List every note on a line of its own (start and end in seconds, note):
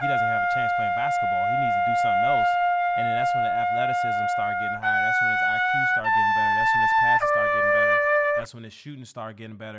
0.00 4.80 F5
4.82 6.02 F#5
6.03 7.20 A5
7.20 8.40 D5